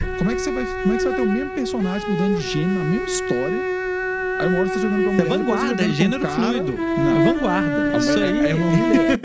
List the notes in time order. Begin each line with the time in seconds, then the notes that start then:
0.01 F#4
1.81 G#4
2.40 F#4
6.76 E4
7.34 D4
8.55 E4